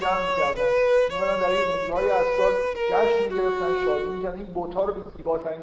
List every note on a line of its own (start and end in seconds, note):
0.00 0.55 C#5
0.56 1.09 B4
1.09 1.92 C#5
1.95 2.74 B4
2.74 3.29 A#4
3.30 4.40 F#4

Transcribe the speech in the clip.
جمع می‌کردن. میومدن در یه روزهای از سال جشن می‌گرفتن شادی می‌کردن. این بوتا رو به زیباترین